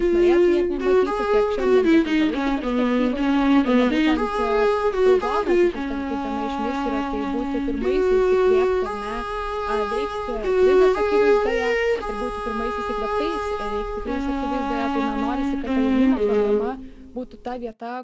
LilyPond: \new Staff \with { instrumentName = "viola" } { \time 4/4 \tempo 4 = 115 f'4. fis'8 gis'4 fis'8 e'8 | dis'8 cis'8 b4 cis'4 b8 dis'8 | gis'4. fis'8 gis'8 f'8 cis'4~ | cis'2. fis'4~ |
fis'4 gis'2. | fis'4 gis'4 ais'4 gis'4~ | gis'2. cis'4~ | cis'2 c'4 gis4 | }